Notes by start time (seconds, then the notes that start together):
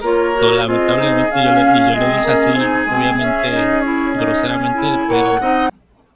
0.00 A#3 F4 A#4 C#5
0.34 F#4
0.65 C4 F4 G#4 D#5
0.96 D#4
1.30 C#4 F5
1.92 G#3 C4 D#5
2.22 A#3 C#4
2.53 C4 D#4 G#5
2.86 G#3 C4
3.17 C#4 E5
3.50 D#4 D#5
3.80 E4 C#5
4.15 D#4 D#5
4.47 C#4 G#5
4.73 E4
5.07 A#3 C#5 F#5
5.40 C4 D#4 D#5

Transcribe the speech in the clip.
So, lamentablemente yo le, y yo le dije así, obviamente, groseramente, pero